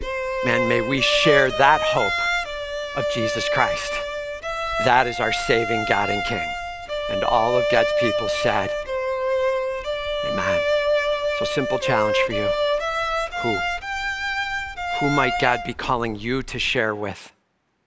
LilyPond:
\new Staff \with { instrumentName = "violin" } { \time 4/4 \tempo 4 = 122 c''2 d''4 dis''4 | f''4 d''2.~ | d''4 e''4 f''2~ | f''2 d''2~ |
d''2 c''2 | d''1 | c''4 d''4 e''4 f''4 | g''2 f''2 | }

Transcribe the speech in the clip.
Man, may we share that hope of Jesus Christ. That is our saving God and King. And all of God's people said, Amen. So, simple challenge for you who? Who might God be calling you to share with?